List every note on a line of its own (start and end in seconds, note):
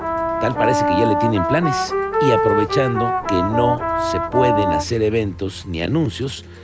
0.00 0.54 E4
0.55 1.33 D4
1.33 1.60 E4
1.61 1.88 F#4
1.89 2.12 G4
2.12 2.66 A4
2.69 2.95 G4
2.95 3.22 F#4
3.24 3.51 E4
3.51 3.78 D4
3.79 4.31 E4
4.31 4.85 D4